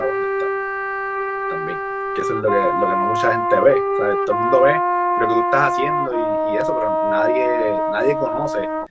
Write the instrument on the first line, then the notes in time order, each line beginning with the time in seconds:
trombone
0.00 G4
2.46 F4
3.68 G4
4.29 F4
6.11 D#4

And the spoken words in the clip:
a donde estás. También. Que eso es lo que, lo que no mucha gente ve. ¿sabes? Todo el mundo ve lo que tú estás haciendo y, y eso, pero nadie, nadie conoce